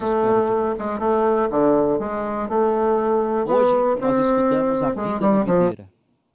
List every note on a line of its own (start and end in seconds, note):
0.00 0.74 A3
0.78 0.99 G#3
0.99 1.49 A3
1.50 1.99 D3
1.99 2.48 G#3
2.49 3.46 A3
3.46 3.96 B3
4.00 4.95 C4
4.95 5.20 G#3
5.20 5.45 G3
5.46 5.71 F3